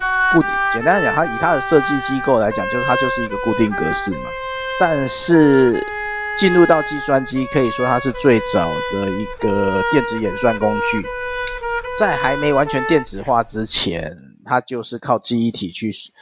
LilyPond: \new Staff \with { instrumentName = "oboe" } { \time 4/4 \tempo 4 = 147 fis'4 g'4 a'4 g'4~ | g'2 c''2 | b'4 g'4 c''2~ | c''4 ais'4 gis'2~ |
gis'2 cis''2 | b'2. ais'4~ | ais'4 b'4 ais'4 b'4~ | b'8 ais'8 b'2 a'4 | }